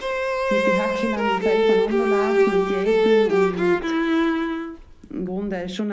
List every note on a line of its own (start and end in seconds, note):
0.00 1.16 C5
1.16 1.40 A#4
1.41 1.88 A4
1.90 2.84 G4
2.84 3.29 A4
3.29 3.53 G4
3.57 3.81 F4
3.81 4.77 E4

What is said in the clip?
mit die Hackelern im Feld beieinander laufen und jäten und im Grunde schon